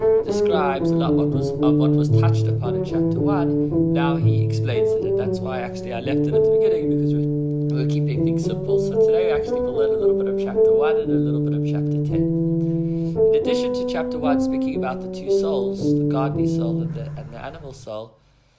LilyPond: \new Staff \with { instrumentName = "tuba" } { \time 4/4 \tempo 4 = 114 a8 gis8 fis8 e8 d8 cis8 d4 | a,4 fis8 e8 d4 e4 | a,4 a8 g8 fis4. d8 | a4 d2~ d8 e8 |
fis8 g8 a4 b8 a8 g4 | a4 d2 e4~ | e4 a8 b4. c'4 | fis4 g4 d4 e4 | }